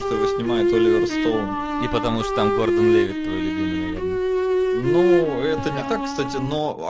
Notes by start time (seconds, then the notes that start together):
0.00 G4
0.44 F4
1.09 D#4
1.31 D4
2.19 G4
2.64 F4
3.08 D#4
3.97 F#4
4.83 F4
5.24 C#4